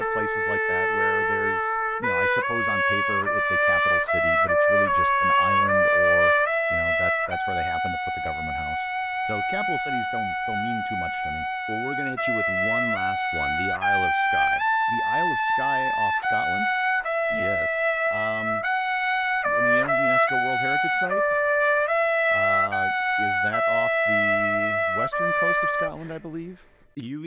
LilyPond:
\new Staff \with { instrumentName = "trumpet" } { \time 4/4 \tempo 4 = 74 a'2~ a'8 b'8 cis''4 | d''4 e''8 d''8 cis''4 d''4 | e''4 fis''2.~ | fis''2. e''4 |
fis''4 g''4 a''2 | fis''4 e''2 fis''4 | d''8 e''8 fis''4 d''4 e''4 | fis''4 e''2 d''4 | }